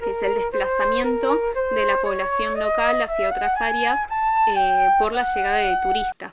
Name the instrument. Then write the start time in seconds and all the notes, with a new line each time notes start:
flute
0.00 A#4
0.52 C5
1.03 A#4
1.54 C5
2.04 C#5
2.55 D#5
3.07 E5
3.31 F#5
3.55 G#5
4.09 A5
4.55 G5
5.11 F#5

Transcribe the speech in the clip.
que es el desplazamiento de la población local hacia otras áreas eh, por la llegada de turistas.